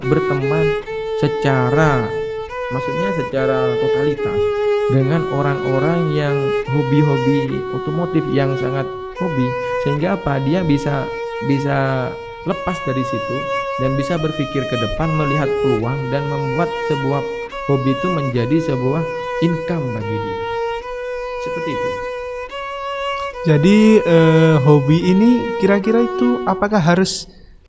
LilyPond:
\new Staff \with { instrumentName = "violin" } { \time 4/4 \tempo 4 = 72 fis'8 gis'8 a'2 b'4 | a'4 gis'4 fis'4. gis'8 | ais'4 fis'2 b'4 | ais'2. cis''4~ |
cis''4 dis''4 cis''8 gis'8 ais'4~ | ais'4 cis''4 b'2 | ais'4 b'2 cis''4 | b'2 ais'4 fis'4 | }